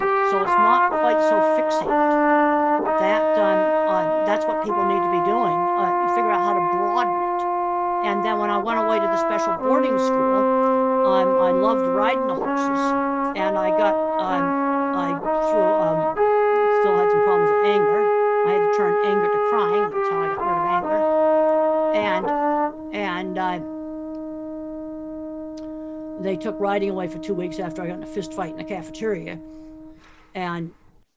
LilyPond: \new Staff \with { instrumentName = "trombone" } { \time 4/4 \tempo 4 = 64 g'8 f'8 dis'4 d'4 dis'4~ | dis'4 f'2.~ | f'4~ f'16 e'4 c'4.~ c'16~ | c'4~ c'16 cis'4 dis'4 cis'8.~ |
cis'16 dis'4 gis'2~ gis'8.~ | gis'4~ gis'16 g'8 f'8 dis'4. d'16~ | d'16 dis'2.~ dis'8.~ | dis'1 | }